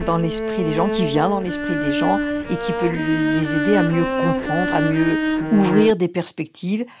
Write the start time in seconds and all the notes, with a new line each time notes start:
0.00 A3
1.46 D4
2.45 A#3
2.95 D#4
3.43 D4
3.91 C4
4.45 D4
4.94 D#4
5.40 D#3